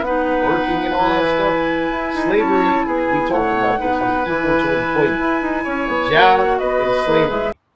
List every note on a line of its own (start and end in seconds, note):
0.00 0.94 B3
0.00 0.99 D#4
0.00 2.39 B4
0.00 0.96 F#5
0.97 1.90 E3
0.97 3.76 E4
0.97 2.38 G#5
1.90 2.14 E4
2.14 2.37 D#4
2.37 2.84 C#4
2.37 2.86 C#5
2.37 2.85 A5
2.85 3.31 B3
2.85 3.32 G#4
2.85 3.31 G#5
3.31 3.78 A3
3.31 3.79 C#5
3.31 4.24 F#5
3.76 4.27 B3
3.76 4.23 D#4
3.76 5.63 B4
4.24 5.18 E3
4.24 6.13 E4
4.24 6.12 G#5
5.18 5.41 E4
5.41 5.65 D#4
5.63 5.87 C#4
5.63 6.57 C#5
5.87 6.11 B3
6.13 6.60 A#3
6.13 7.06 F#4
6.13 6.58 F#5
6.58 7.05 B3
6.58 7.52 B4
6.58 7.28 D#5
7.05 7.29 A#3
7.05 7.52 G#4
7.29 7.52 G#3
7.29 7.52 E5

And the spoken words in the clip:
working and all that stuff, slavery, we talked about this, is equal to employment. A job is slavery.